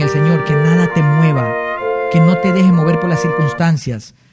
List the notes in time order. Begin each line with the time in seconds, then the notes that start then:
0.00 G3 G4 A#4 D5
0.47 A3
0.90 A#3 F4
1.33 D#5
1.77 A3 C5 F5
2.68 A#3 A#4 D5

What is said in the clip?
el Señor, que nada te mueva, que no te deje mover por las circunstancias.